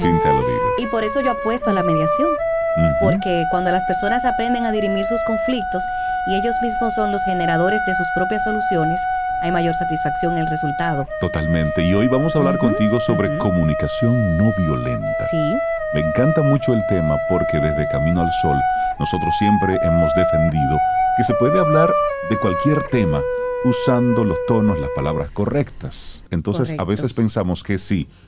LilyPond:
\new Staff \with { instrumentName = "flute" } { \time 4/4 \tempo 4 = 76 a'8 b'8 cis''4 d''4 e''4 | fis''2 e''4 fis''4~ | fis''1~ | fis''2 dis''2~ |
dis''2. e''4 | dis''4 e''2 fis''4 | gis''4 e''4 fis''4 d''4 | cis''4 b'2. | }